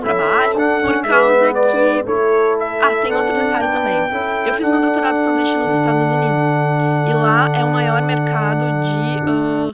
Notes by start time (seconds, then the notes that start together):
0.00 C#4 E4 A4 E5
0.54 D4 F#5
0.81 C#4
1.02 G#3 B3 B4 E5
1.54 D5
2.05 A3 E4 A4 C#5
2.59 E5
3.08 B3 D4 F#5
3.34 C4
3.58 B3 B4 G5
4.09 C#4 E4 A4
4.61 D4 F#5
5.64 D3
9.23 D4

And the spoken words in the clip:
trabalho, por causa que. Ah, tem outro detalhe também. Eu fiz meu doutorado de sanduíche nos Estados Unidos. E lá é o maior mercado de uh,